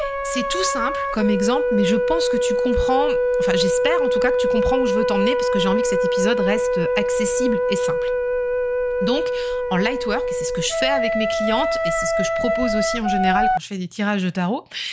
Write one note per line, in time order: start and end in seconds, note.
0.00 1.15 C#5
1.17 10.68 B4
10.68 12.99 E5
13.02 13.57 F#5